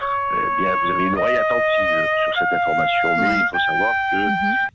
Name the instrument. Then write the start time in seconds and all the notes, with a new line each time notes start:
trumpet
0.00 C#5
1.16 D#5
2.35 F5
3.52 G5